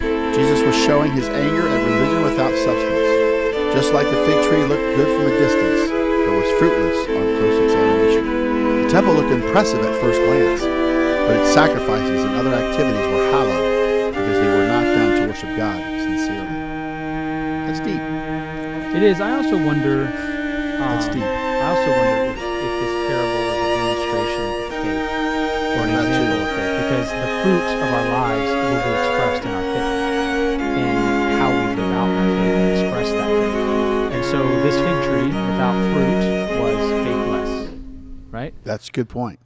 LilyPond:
<<
  \new Staff \with { instrumentName = "violin" } { \time 4/4 \tempo 4 = 51 a'4 e''4 c''4 d''4 | c''4 b'4 a'4 b'4 | c''4 d''4 dis''2 | f''4 g''2.~ |
g''2 a''4 ais''4~ | ais''4 g''2 gis''4 | f''4 fis''4 f''4 dis''4~ | dis''4 cis''4 dis''2 | }
  \new Staff \with { instrumentName = "violin" } { \time 4/4 e'4 b'4. a'4 gis'8 | a'4 gis'4 e'2~ | e'8 a'8 g'2 c''4 | ais'1~ |
ais'2 c''4 d''4~ | d''4 ais'4 dis''2 | cis''4 ais'4 f'4 ais'4 | gis'8 fis'8 f'4 ais'4 gis'8 fis'8 | }
  \new Staff \with { instrumentName = "viola" } { \time 4/4 c'4 e'2 d'4 | e'2 c'4 b4 | a8 f'8 e'8 d'8 c'4 g'8 gis'8 | g'8 f'8 dis'2.~ |
dis'2. f'4~ | f'4 dis'4 ais'4 gis'4~ | gis'4 cis'2. | c'4 cis'2 c'4 | }
  \new Staff \with { instrumentName = "cello" } { \time 4/4 a4 gis4 a4 b4 | c'8 d'8 e'4 a4 gis4 | a4 b4 c'2 | d'4 dis'4 dis2 |
dis'4 d'4 c'4 ais4~ | ais4 dis'4. cis'8 c'4 | cis'8 b8 ais4 gis4 fis4 | gis4 cis4 fis4 gis4 | }
>>